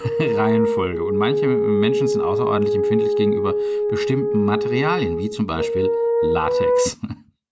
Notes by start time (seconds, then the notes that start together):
0.00 A#4
0.90 G#4
5.56 A#4
6.42 B4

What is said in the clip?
Reihenfolge. Und manche Menschen sind außerordentlich empfindlich gegenüber bestimmten Materialien, wie zum Beispiel Latex.